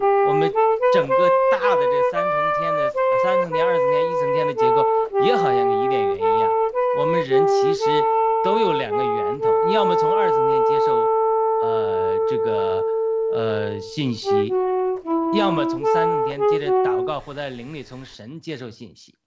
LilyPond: \new Staff \with { instrumentName = "saxophone" } { \time 4/4 \tempo 4 = 112 g'4 a'8 b'8 c''4 b'4 | d''4. c''4 b'4.~ | b'8 a'4 g'2 a'8~ | a'8 b'4 g'4 a'4.~ |
a'8 gis'4 a'2~ a'8~ | a'1~ | a'2~ a'8 g'8 fis'4 | e'4. a'4 gis'8 fis'4 | }